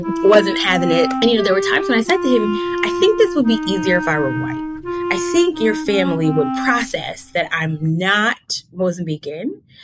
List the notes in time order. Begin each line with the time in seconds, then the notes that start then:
0.00 E4
0.66 C4
1.34 G4
2.05 F4
3.41 D#4
4.82 F4
5.51 D#4
5.84 C#4
6.18 C4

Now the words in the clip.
wasn't having it. And, you know, there were times when I said to him, I think this would be easier if I were white. I think your family would process that I'm not Mozambican